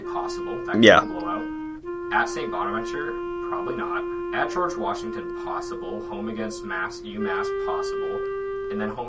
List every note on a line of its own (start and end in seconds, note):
0.00 0.88 F4
0.88 1.77 D#4
1.82 7.17 F4
7.17 8.95 G4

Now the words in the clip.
possible. That could yeah. be a blowout. At St. Bonaventure, probably not. At George Washington, possible. Home against Mass, UMass, possible and then home